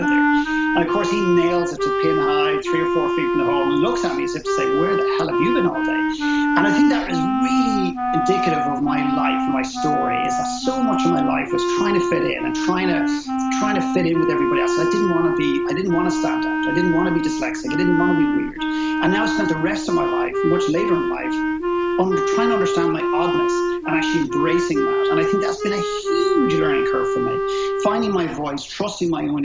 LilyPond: \new Staff \with { instrumentName = "clarinet" } { \time 4/4 \tempo 4 = 68 d'8 dis'8 f'4 g'4 f'4~ | f'4 g'4 f'8 dis'8 d'4 | c'4 b4 c'4 b4 | c'4 f'4 dis'8 d'8 c'4 |
f'2 dis'2 | d'4 dis'4. f'8 g'8 f'8 | dis'8 f'8 g'4 f'4 dis'8 f'8 | g'4 gis'8 g'2~ g'8 | }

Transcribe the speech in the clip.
of there. And of course, he nails it to pin high, three or four feet from the hole, and looks at me as if to say, Where the hell have you been all day? And I think that is really indicative of my life my story is that so much of my life was trying to fit in and trying to trying to fit in with everybody else. I didn't want to be, I didn't want to stand out. I didn't want to be dyslexic. I didn't want to be weird. And now I spent the rest of my life, much later in life, trying to understand my oddness and actually embracing that. And I think that's been a huge learning curve for me. Finding my voice, trusting my own